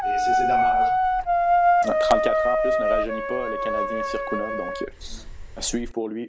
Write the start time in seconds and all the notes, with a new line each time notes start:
0.00 F#5
1.25 F5
1.83 D#5
3.07 C#5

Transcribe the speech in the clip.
C'est dommage. 34 ans en plus, ne rajeunit pas le Canadien Sirkunov, donc euh, à suivre pour lui.